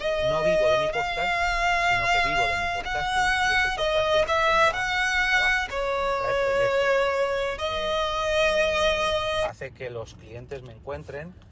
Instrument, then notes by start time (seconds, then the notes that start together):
violin
0.00 D#5
0.92 F5
2.84 F#5
3.77 D#5
4.27 E5
4.73 F#5
5.70 C#5
7.58 D#5